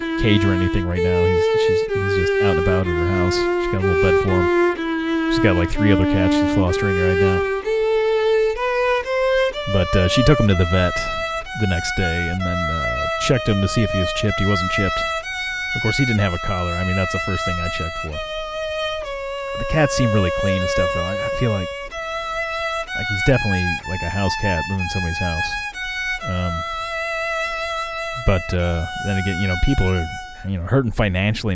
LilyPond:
\new Staff \with { instrumentName = "violin" } { \time 4/4 \tempo 4 = 63 e'4 a'4 g'4 f'4 | g'8 f'8 e'4 d'4 g'4 | a'4 b'8 c''8 d''4 e''4 | fis''4 e''4 dis''4 e''4 |
fis''4 e''2 dis''4 | cis''2. e''4 | fis''8 gis''8 a''4 gis''4 fis''8 e''8~ | e''2 fis''2 | }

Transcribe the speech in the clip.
cage or anything right now. He's she's he's just out and about at her house. She's got a little bed for him. She's got like three other cats she's fostering right now. But uh, she took him to the vet the next day and then uh, checked him to see if he was chipped. He wasn't chipped. Of course, he didn't have a collar. I mean, that's the first thing I checked for. The cats seem really clean and stuff, though. I, I feel like like he's definitely like a house cat living in somebody's house. Um, but uh, then again, you know, people are you know hurting financially